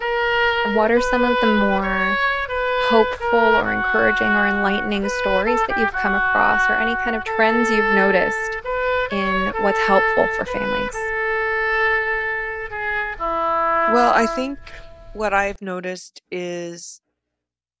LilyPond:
\new Staff \with { instrumentName = "oboe" } { \time 4/4 \tempo 4 = 132 ais'2 b'2 | cis''4. b'4. ais'4 | fis'2. b'4 | a'8 g'8 fis'2. |
a'2. b'4 | cis''4 a'2 b'4 | a'1 | gis'4 e'2. | }